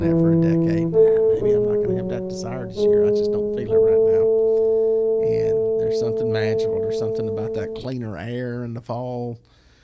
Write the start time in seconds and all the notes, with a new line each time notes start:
0.00 E3
0.91 A3
1.40 G#3
1.85 F#3
2.75 G#3
3.68 A3